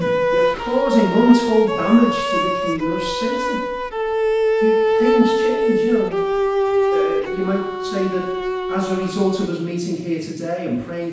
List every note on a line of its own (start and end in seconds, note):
0.00 0.56 B4
0.58 1.67 A#4
1.67 2.78 C#5
2.79 3.90 B4
3.90 6.11 A4
6.11 7.22 G4
7.25 9.47 F#4